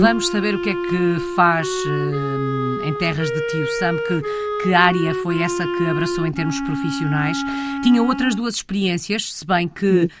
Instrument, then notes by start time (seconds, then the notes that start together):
clarinet
0.01 F4
1.58 F#4
2.11 G#4
3.17 A#4
4.21 G#4
4.73 F#4
5.26 F4
6.33 C#4